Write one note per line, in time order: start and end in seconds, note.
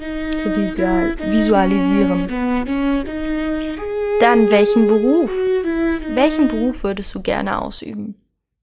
0.00 0.75 D#4
0.77 1.15 E4
1.19 1.53 D#4
1.53 2.28 C#4
2.29 2.66 B3
2.66 3.03 C#4
3.06 3.77 D#4
3.77 5.27 G#4
5.27 5.64 F#4
5.64 6.00 E4
6.00 6.75 D#4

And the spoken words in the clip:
zu visual visualisieren. Dann welchen Beruf? Welchen Beruf würdest du gerne ausüben?